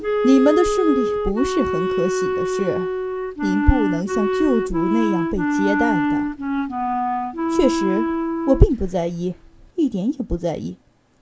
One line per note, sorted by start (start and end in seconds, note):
0.00 1.33 G#4
1.33 3.33 F#4
3.35 4.02 D4
4.05 4.69 F#4
4.69 5.34 E4
5.34 6.34 D4
6.37 6.67 C#4
6.67 7.33 B3
7.33 8.66 E4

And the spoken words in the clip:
你们的胜利不是很可喜的事。您不能像旧主那样被接待的。确实，我并不在意，一点也不在意。